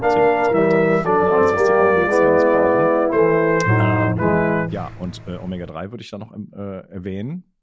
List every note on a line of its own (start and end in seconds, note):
0.00 0.50 A#3
0.00 0.52 D4
0.00 1.04 A#4
0.00 0.53 F5
0.50 1.02 E3
0.50 1.04 G3
0.50 1.05 E5
1.04 1.56 F#3
1.04 1.30 D4
1.04 1.56 A4
1.04 3.11 D5
1.30 1.54 C4
1.54 2.05 G3
1.54 2.06 A#3
1.54 1.95 G4
1.96 2.09 F4
2.05 3.09 G#3
2.05 3.13 B3
2.05 3.65 E4
3.11 3.64 E3
3.11 3.64 A3
3.11 4.15 C5
3.64 4.16 A2
3.64 4.17 F#3
3.64 4.17 D#4
4.16 4.68 E3
4.16 4.69 G#3
4.16 4.69 E4
4.16 4.70 B4